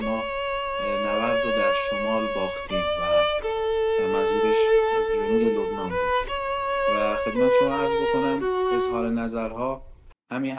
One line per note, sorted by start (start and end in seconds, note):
0.00 2.68 C#5
2.69 3.41 D5
3.42 5.90 A4
5.90 6.25 B4
6.28 7.35 C#5
7.35 7.69 B4
7.69 8.39 A#4
8.39 9.10 F#4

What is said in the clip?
ما نبرد رو در شمال باختیم و منظورش جنوب لبنان بود. و خدمت شما عرض بکنم اظهار نظرها همین